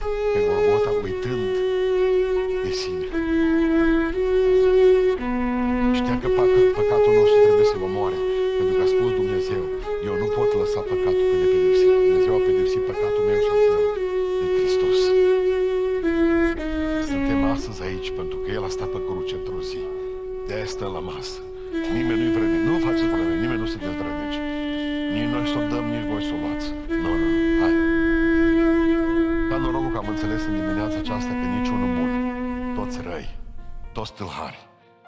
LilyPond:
\new Staff \with { instrumentName = "viola" } { \time 4/4 \tempo 4 = 58 gis'4 fis'2 e'4 | fis'4 b4 fis'8 gis'4 fis'8~ | fis'4. gis'4 fis'4.~ | fis'8 gis'4 fis'2 e'8 |
dis'8 cis'8 fis'2.~ | fis'4 e'2 d'4~ | d'2 e'2~ | e'4 dis'4 b2 | }